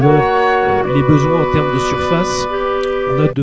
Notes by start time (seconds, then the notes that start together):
0.00 A#3 F#4 C#5 F#5
0.83 B3 B4 D5
2.49 G4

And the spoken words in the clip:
l'heure euh, les besoins en termes de surface on a de